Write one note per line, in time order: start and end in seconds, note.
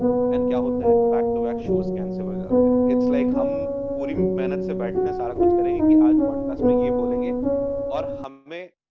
0.00 0.82 B3
0.82 1.64 A#3
1.67 2.49 F#3
2.50 3.32 B3
3.32 4.14 C#4
4.16 4.94 F#3
4.94 5.35 F#4
5.39 5.78 F4
5.78 6.17 D#4
6.17 6.58 C#4
6.61 7.42 B3
7.42 8.24 C#4